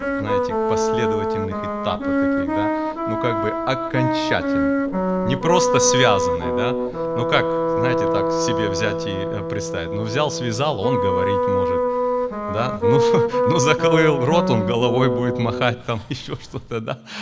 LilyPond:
\new Staff \with { instrumentName = "bassoon" } { \time 4/4 \tempo 4 = 122 cis'8 b8 a2 gis4 | cis'4 dis'4 e'2 | dis'4 cis'4 fis4 b4~ | b4 b,4 e2~ |
e1~ | e2 b2~ | b4 gis4 ais4 b4 | e4 fis4 b,2 | }